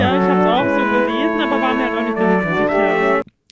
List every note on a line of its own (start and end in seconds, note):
0.00 0.54 F#3
0.00 0.31 C#4
0.00 0.54 F#4
0.00 0.56 A4
0.32 0.56 D4
0.54 1.09 G#3
0.54 0.83 C#4
0.54 2.15 E4
0.54 1.07 B4
0.83 1.08 B3
1.07 2.42 A3
1.07 2.16 A3
1.07 2.14 C#5
2.14 2.42 F#3
2.14 2.43 A4
2.14 2.68 D5
2.43 2.57 E3
2.43 2.97 D4
2.43 2.68 F#4
2.58 2.71 D3
2.68 3.22 A3
2.68 3.21 G4
2.68 3.21 E5
2.97 3.22 C#4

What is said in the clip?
Ja, ich habe es auch so gelesen, aber war mir halt auch nicht ganz sicher.